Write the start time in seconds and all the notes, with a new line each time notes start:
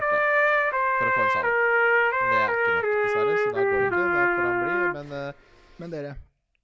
0.00 D5
0.72 C5
1.43 A#4
2.12 C5
2.47 A#4
2.82 G#4
3.56 G4
3.91 F4